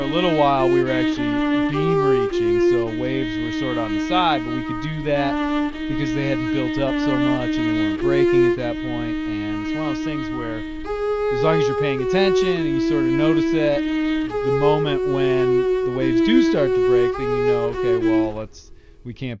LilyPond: \new Staff \with { instrumentName = "viola" } { \time 4/4 \tempo 4 = 105 dis'4 f'8 dis'8 d'4 g'4 | f'4 dis'2.~ | dis'4 d'4 dis'2 | d'4 dis'4 f'4 dis'4~ |
dis'2. gis'4~ | gis'4 fis'4 e'2 | dis'4 gis'4 fis'2 | e'4 fis'4 gis'4 fis'8 e'8 | }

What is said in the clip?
a little while we were actually beam reaching, so waves were sort of on the side, but we could do that because they hadn't built up so much and they weren't breaking at that point. And it's one of those things where as long as you're paying attention and you sort of notice it, the moment when the waves do start to break, then you know, okay, well, let's we can't